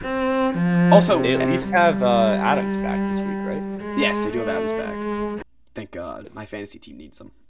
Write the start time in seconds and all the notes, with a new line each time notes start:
0.03 C4
0.54 F3
1.07 C3
1.63 G3
3.80 G#3
4.30 A3
4.84 G#3